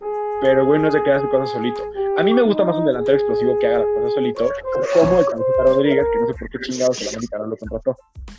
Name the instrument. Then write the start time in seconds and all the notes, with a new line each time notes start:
horn
0.01 G#4
1.94 G4
2.46 D#4
2.93 G#4
4.35 C#5
4.63 C5
4.86 C#5
5.37 C5
5.84 A#4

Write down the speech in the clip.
Pero el güey no es de quedarse cosas solito. A mí me gusta más un delantero explosivo que haga las cosas solito, como el Cabecita Rodríguez, que no sé por qué chingados el América no lo contrató.